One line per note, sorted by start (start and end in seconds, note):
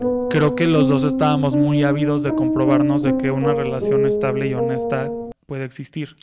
0.00 0.75 B3
0.75 1.51 C4
1.51 2.26 D4
2.27 2.63 D#4
2.63 3.01 D4
3.04 3.41 C4
3.41 3.79 A#3
3.80 4.55 G#3
4.55 5.31 A#3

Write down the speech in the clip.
creo que los dos estábamos muy ávidos de comprobarnos de que una relación estable y honesta puede existir.